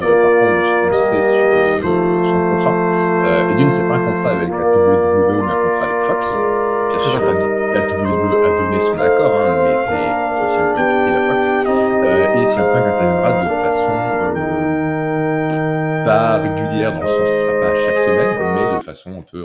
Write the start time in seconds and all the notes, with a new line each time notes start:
0.00 A#3 F4 D5
0.90 G3 G4 D#5
1.80 F3 A3 F4 C5
4.47 A#3 D5
5.38 F4 A#4
6.32 G#3
7.17 G3 D#4 D#5
8.04 G#3 G#4 C5
8.97 A3 C5 F5
9.41 C4
9.87 A#3 D4 A#4
10.36 G#4
10.76 B3 G4 G5
11.65 C4 D#4 D#5
12.12 G3
12.54 G#3 C5 F5
12.98 F3
13.45 A#3 D4 A#4
14.34 D#3 D#4 G5
17.01 G#3 C5 D#5
17.93 G#4
18.35 F#4 A#4